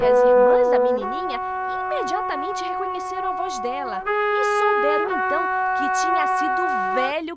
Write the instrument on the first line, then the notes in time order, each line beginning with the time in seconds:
trombone
0.00 B3
1.01 F#4
4.05 G#4
5.08 F#4